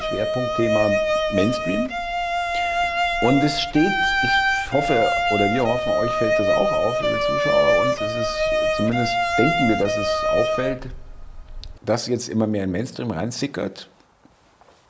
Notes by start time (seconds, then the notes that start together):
0.00 D#5
1.89 F5
3.73 G5
4.71 F5
5.65 D#5
7.02 D5
7.97 D#5
8.91 F5
9.84 D#5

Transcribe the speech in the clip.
Schwerpunktthema Mainstream. Und es steht, ich hoffe oder wir hoffen, euch fällt das auch auf, liebe Zuschauer. Uns ist es, zumindest denken wir, dass es auffällt, dass jetzt immer mehr in Mainstream reinsickert.